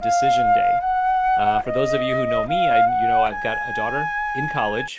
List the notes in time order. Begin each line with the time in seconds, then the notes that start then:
0.00 F5
0.80 F#5
1.64 D#5
2.48 F5
2.86 F#5
3.30 G#5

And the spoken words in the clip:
decision day. Uh, for those of you who know me, I you know I've got a daughter in college,